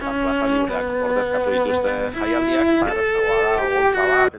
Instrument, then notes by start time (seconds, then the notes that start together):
cello
0.00 C#4
0.68 B3
2.13 E4
2.88 A4
3.57 G4
3.93 F#4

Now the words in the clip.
eta plaza libreak ordezkatu dituzte jaialdiak. Errezagoa da holtza bat